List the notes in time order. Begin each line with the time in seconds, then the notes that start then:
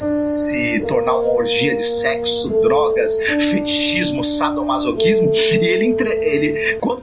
0.00 D4
0.82 A#3
2.48 A3
3.28 D4
4.95 A3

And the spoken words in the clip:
se tornar uma orgia de sexo, drogas, fetichismo, sadomasoquismo. E ele, entre- ele quando